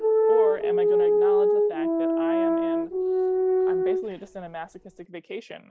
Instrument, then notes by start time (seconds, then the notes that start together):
horn
0.00 A4
0.59 G#4
1.73 E4
2.91 F#4